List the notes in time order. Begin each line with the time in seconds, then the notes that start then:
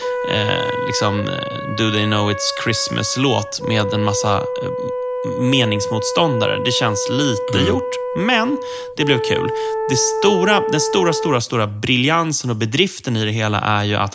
0.00 B4
1.16 C#5
3.59 B4
8.98 A4